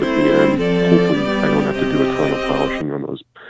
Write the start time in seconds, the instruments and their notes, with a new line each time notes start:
0.00 cello A3, viola C4, violin E4 C5
0.31 cello G3
0.57 cello F3, violin A4 D5
1.13 cello G3, viola B3, violin G4
1.71 cello C3, viola C4, violin D#5
2.29 cello C4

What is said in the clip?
at the end, hopefully I don't have to do a ton of polishing on those